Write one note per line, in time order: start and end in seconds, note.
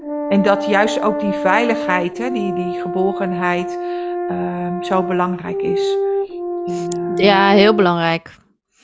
0.00 2.08 D4
2.10 5.44 F4
5.44 6.28 G4
6.28 7.93 F4